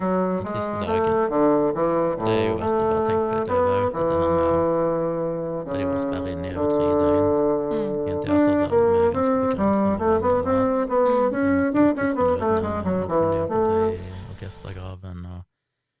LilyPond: \new Staff \with { instrumentName = "bassoon" } { \time 4/4 \tempo 4 = 138 fis4 gis4 a4 d4 | e4 a,4 a2 | b4 e2.~ | e4 cis2 d4~ |
d2. d'4 | ais4 c'4 g4 a8 b8 | c'4 b4 cis'4 d'8 cis'8 | b8 a8 gis8 fis8 e4 a4 | }